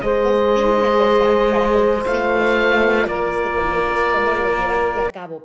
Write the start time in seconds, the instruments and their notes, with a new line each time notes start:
0.00 cello G#3, horn G#4, saxophone C5, oboe D#5
2.05 cello A3, horn F4, oboe F5
3.06 cello A#3, saxophone A#4, oboe D5